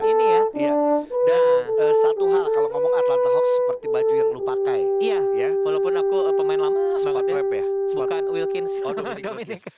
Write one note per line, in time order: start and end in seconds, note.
0.00 0.53 A4
0.53 1.08 D4
1.10 1.64 B4
1.65 2.16 A4
2.16 2.43 G4
2.43 2.70 A4
2.70 3.79 B4
3.82 4.36 A4
4.38 9.29 G4